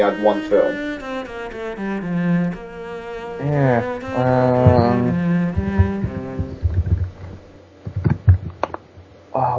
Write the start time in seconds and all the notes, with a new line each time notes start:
0.00 D#4
0.54 D4
1.00 C4
1.25 A#3
1.52 A3
1.76 G3
2.01 F3
2.53 A#3
3.53 B3
4.01 C4
4.29 B3
4.56 A3
4.80 G3
5.03 F3
5.53 G3
6.04 C3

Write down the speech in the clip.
had one film. Yeah. Um. ah,